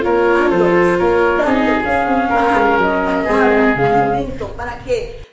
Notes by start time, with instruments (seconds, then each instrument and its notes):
0.00 tuba A#3, viola F4, oboe A#4, flute C#5
0.49 tuba F3, oboe A4, flute C5
0.98 tuba A#3, oboe A#4, flute C#5
1.44 tuba C4, viola D#4, oboe G#4, flute D#5
1.84 viola C#4, tuba C#4, flute F5
2.06 tuba C4
2.29 tuba A#3, oboe A#4
2.53 tuba G#3
2.77 tuba F#3, flute D#5
3.24 tuba G#3, viola C4, oboe G#4
3.75 tuba C#3, viola G#3, flute F5